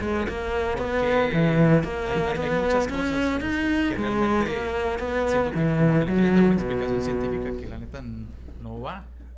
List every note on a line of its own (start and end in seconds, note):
0.00 0.26 G#3
0.28 0.78 A#3
0.78 1.30 B3
1.33 1.83 E3
1.83 2.36 A#3
2.36 2.88 B3
2.89 3.40 C#4
3.40 3.93 D#4
3.97 4.46 G#3
4.46 4.98 A#3
4.98 5.51 B3
5.55 6.06 E3
6.06 6.57 F#3
6.57 7.62 B2